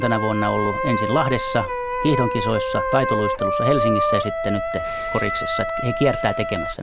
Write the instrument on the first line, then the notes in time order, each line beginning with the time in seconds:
flute
0.00 C5
1.67 B4
2.52 C5
3.38 D5
4.22 E5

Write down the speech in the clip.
tänä vuonna ollut ensin Lahdessa, hiihdonkisoissa, taitoluistelussa Helsingissä ja sitten nyt koriksessa. Että he kiertää tekemässä